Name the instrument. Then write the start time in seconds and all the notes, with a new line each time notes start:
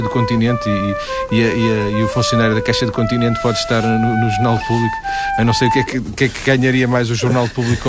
flute
0.00 B4
0.46 D5
1.06 C5
1.28 B4
1.90 C5
2.11 D5
2.51 B4
2.94 E5
3.76 F#5
4.59 A5
5.02 G5
5.45 A5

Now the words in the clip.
do Continente e, e, a, a, e, o funcionário da Caixa do Continente pode estar no, no Jornal Público. Eu não sei o que é que, que, é que ganharia mais o Jornal Público